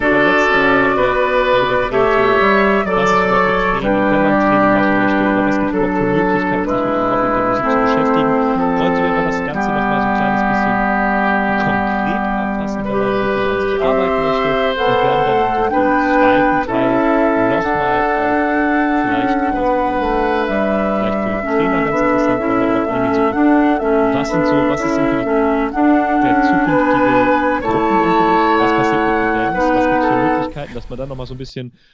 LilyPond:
<<
  \new Staff \with { instrumentName = "flute" } { \time 4/4 \tempo 4 = 63 d''2 e''4 d''8 cis''8 | b'8 d''8 b'4 a'4 b'4 | c''4 d''2.~ | d''2~ d''8 e''4 fis''8~ |
fis''8 g''4 e''4 fis''4.~ | fis''4. e''2~ e''8~ | e''8 fis''8 e''2 fis''4 | gis''4 a''4 fis''2 | }
  \new Staff \with { instrumentName = "oboe" } { \time 4/4 a'4 b'4 cis''4 d''4 | g'2 a'4 e'4~ | e'4 a'4 g'2~ | g'4. b'4 c''4.~ |
c''8 b'4 a'2~ a'8~ | a'8 b'2 a'4.~ | a'1 | b'4 cis''2 b'8 a'8 | }
  \new Staff \with { instrumentName = "clarinet" } { \time 4/4 fis'2 g'4 a'4 | d'1 | c'2 b2~ | b4. g'2 a'8~ |
a'8 d'4 e'4 d'4.~ | d'2~ d'8 cis'8 d'8 e'8 | cis'8 d'8 cis'8 d'8 e'8 cis'8 d'4~ | d'4 e'2 dis'4 | }
  \new Staff \with { instrumentName = "bassoon" } { \time 4/4 d'8 cis'8 b4 a8 g8 fis4 | g2 fis4 gis4 | a4 f4 g2~ | g2~ g8 c'4 b8 |
a8 b4 cis'4 d'4. | cis'8 b8 a8 g4 a8 b8 cis'8 | a8 d'8 a8 b8 cis'8 a8 d'8 cis'8 | b4 a2 b4 | }
>>